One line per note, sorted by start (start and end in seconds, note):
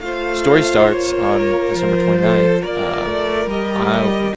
0.00 0.87 A3
0.00 3.49 F4
0.00 1.31 C5
0.00 0.87 F5
0.89 1.74 A#3
0.89 1.77 C#5
1.31 2.18 A#4
1.74 2.61 F3
1.74 2.62 C5
2.22 2.61 A4
2.61 3.05 A#3
2.61 4.35 A#4
2.61 3.49 D5
3.05 3.46 A3
3.46 4.33 G3
3.46 4.35 G4
3.46 4.35 D#5